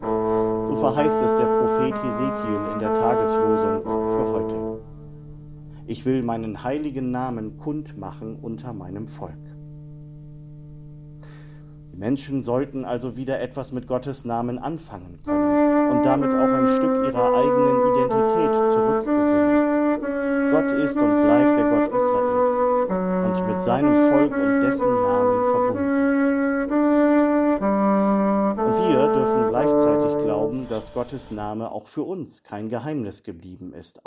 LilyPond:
\new Staff \with { instrumentName = "bassoon" } { \time 4/4 \tempo 4 = 63 a,4 a4 gis4 a4 | a,4 d2.~ | d1~ | d1 |
d'4 c'4 b4 a4 | d'4 cis'4 d'4 b4 | fis4 d'8 cis'8 b4 cis'4 | d'4 g4 a4 d4 | }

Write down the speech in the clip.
So verheißt es der Prophet Hesekiel in der Tageslosung für heute. Ich will meinen heiligen Namen kund machen unter meinem Volk. Die Menschen sollten also wieder etwas mit Gottes Namen anfangen können und damit auch ein Stück ihrer eigenen Identität zurückgewinnen. Gott ist und bleibt der Gott Israels und mit seinem Volk und dessen Namen verbunden. Und wir dürfen gleichzeitig glauben, dass Gottes Name auch für uns kein Geheimnis geblieben ist.